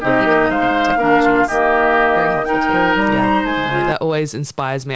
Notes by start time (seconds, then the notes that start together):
0.00 C4 D#4 G4 D#5
0.24 A#3
0.49 G#3 C5 F5
0.95 A#3 D4 A#4
1.23 F4
1.47 D#3 A#3 G4 D#5
2.44 D#4 A#4 G5
2.71 F3
2.95 G3 A#5
3.22 C5
3.44 G#3 G#5
3.70 F4